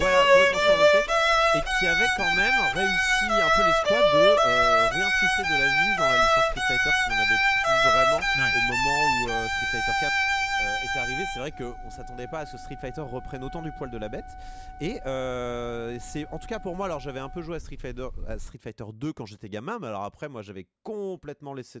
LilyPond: \new Staff \with { instrumentName = "violin" } { \time 4/4 \tempo 4 = 110 cis''4 d''4 e''4 fis''4 | g''4 fis''4 e''4 d''4 | e''4 fis''4 g''4 e''4 | fis''4 g''4 e''4 g''4 |
a''4 g''2.~ | g''4 fis''2.~ | fis''1~ | fis''1 | }